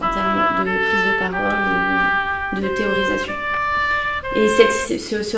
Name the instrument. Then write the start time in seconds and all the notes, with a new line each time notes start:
oboe
0.01 E4
0.65 A4
1.31 G4
2.62 C5
3.27 D5
4.22 C5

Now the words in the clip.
en termes de prise de parole ou euh, de théorisation. Et ce,